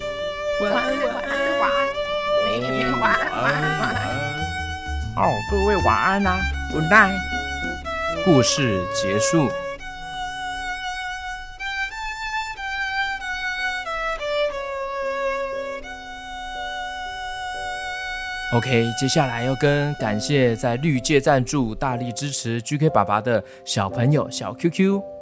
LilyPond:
\new Staff \with { instrumentName = "violin" } { \time 4/4 \tempo 4 = 92 d''2 cis''4 d''4 | e''4 fis''2. | a''4. g''8 fis''2 | e''8 d''8 cis''2 fis''4~ |
fis''4.~ fis''16 g''8 a''4 g''8.~ | g''16 fis''4 e''8 d''8 cis''4.~ cis''16~ | cis''16 fis''2.~ fis''8.~ | fis''1 | }